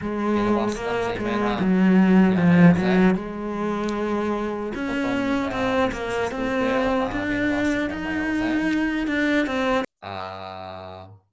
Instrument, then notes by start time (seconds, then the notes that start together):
cello
0.01 G#3
0.75 A#3
1.18 G#3
1.59 F#3
2.36 F3
2.76 F#3
3.14 G#3
4.74 C#4
5.51 C4
5.92 A#3
6.31 C4
7.11 D4
7.89 D#4
9.07 D4
9.46 C4